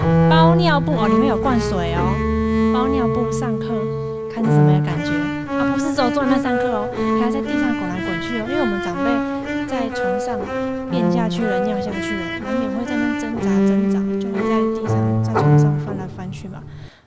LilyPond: \new Staff \with { instrumentName = "double bass" } { \time 4/4 \tempo 4 = 121 e2 a4 gis4 | a1~ | a4 d4 d'4 cis'4 | d'8 cis'8 b4 a4 d'4 |
e'4 f'4 cis'4 d'8 c'8 | b4 c'4 f4 b4 | e'4 c'4 d'4 g4~ | g4 a4 a,4 d4 | }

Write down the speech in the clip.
包尿布哦，里面有灌水哦，包尿布上课。看是什么样感觉啊？不是只有坐在那上课哦，还要在地上滚来滚去哦。因为我们长辈在床上便下去了、尿下去了，难免会在那边挣扎挣扎，就会在地上、在床上翻来翻去嘛。